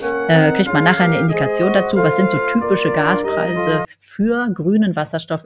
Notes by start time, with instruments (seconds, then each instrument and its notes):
0.00 tuba A#3, trombone C#4, horn A#4, trumpet F#5
0.32 tuba C4, trombone D#4
0.65 tuba C#4, trombone F4, horn G#4, trumpet F5
0.97 trombone G4, horn A#4
1.26 tuba G#3, trombone G#4, trumpet D#5
1.32 horn C5
1.61 trombone F#4
1.94 tuba A3, trombone F4, trumpet F5
2.60 tuba A#3, horn A#4, trumpet D5
2.93 tuba D4
3.22 tuba G3, trombone D#4, trumpet D#5
3.52 tuba F3, trombone F4, horn A4